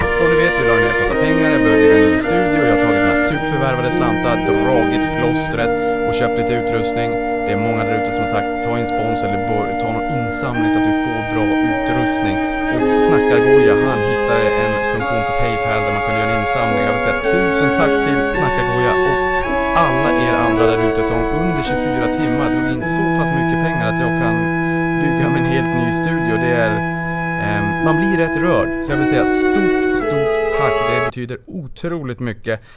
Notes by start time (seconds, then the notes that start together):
0.00 A#3 F4 A#4 D5
1.10 C4 D#4 D#5
1.66 A4
2.21 A#3 D4 A#4 F5
3.32 D#3 D#4 G5
3.89 F3
4.43 G3
5.00 D#3
5.54 A#3 D4 F5
10.53 D#4 G5
11.66 C#4
12.76 C4 G#4 G#5
13.86 G#3 G#4 C5
14.99 C#4 C#5 F5
16.68 B3
17.21 A3 C#4 F#5
17.78 G#3
18.33 F#3 F#4 A5
19.42 C#4 E4 G#5
20.03 B3
20.53 A3 F#5
21.64 B3 D#4 B4
22.76 E3 E4 G#5
27.79 E4
28.88 D#4 F#4 F#5
30.00 A3 G#4 E5
30.53 C#5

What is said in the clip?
Som ni vet, vi la ner Prata Pengar, jag behöver bygga en ny studio, jag har tagit mina surt förvärvade slantar, dragit plåstret och köpt lite utrustning. Det är många där ute som har sagt, ta in spons eller bör, ta någon insamling så att du får bra utrustning. Och Snackargoja, han hittade en funktion på Paypal där man kunde göra en insamling. Jag vill säga tusen tack till Snackargoja och alla er andra där ute som under 24 timmar drog in så pass mycket pengar att jag kan bygga med en helt ny studio. Det är Ehm, man blir rätt rörd, så jag vill säga stort, stort tack. Det betyder otroligt mycket.